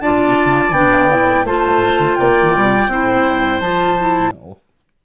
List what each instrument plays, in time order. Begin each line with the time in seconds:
0.00 bassoon D4, clarinet F4, oboe D5, flute A5
0.71 bassoon B3, clarinet D4, flute G5
1.09 clarinet E4
1.44 bassoon A3, clarinet F4, oboe C5, flute A5
2.15 bassoon A#3, oboe D5, flute G5
2.56 bassoon G3
2.87 bassoon C4, clarinet E4, oboe C5
3.60 bassoon F3, clarinet F4, flute A5
3.98 clarinet E4